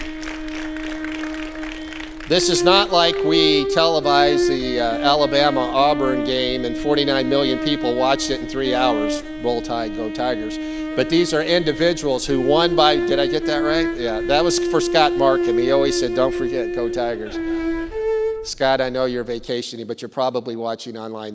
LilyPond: \new Staff \with { instrumentName = "viola" } { \time 4/4 \tempo 4 = 104 dis'1 | f'4 g'2 f'4 | dis'8 d'8 dis'4 d'4 dis'4~ | dis'2. d'4 |
dis'1~ | dis'4~ dis'16 f'2 e'8.~ | e'16 f'2.~ f'8.~ | f'2 e'4 a'4 | }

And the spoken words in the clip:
This is not like we televised the uh, Alabama Auburn game and 49 million people watched it in three hours. Roll Tide, go Tigers. But these are individuals who won by, did I get that right? Yeah, that was for Scott Markham. He always said, don't forget, go Tigers. Scott, I know you're vacationing, but you're probably watching online.